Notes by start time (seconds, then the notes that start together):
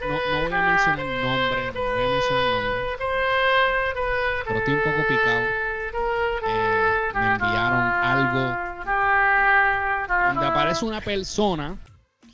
0.00 B4
0.50 G4
0.97 C5
1.74 B4
2.99 C5
3.95 B4
4.45 A4
5.92 A#4
6.41 A4
7.14 G4
7.38 F4
8.85 G4
10.08 F4
10.35 E4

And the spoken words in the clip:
No, no voy a mencionar nombre. No voy a mencionar nombre. Pero estoy un poco picado. Eh, me enviaron algo donde aparece una persona.